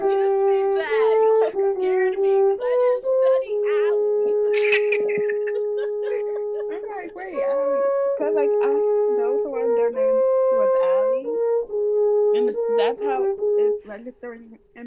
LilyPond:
\new Staff \with { instrumentName = "horn" } { \time 4/4 \tempo 4 = 139 g'2 a'4. g'8 | fis'4 g'4 b'4 c''4 | gis'1~ | gis'1~ |
gis'4 cis''2 gis'4~ | gis'2 ais'4 c''4~ | c''2 ais'4 gis'4~ | gis'4 ais'4 gis'8 g'8 gis'4 | }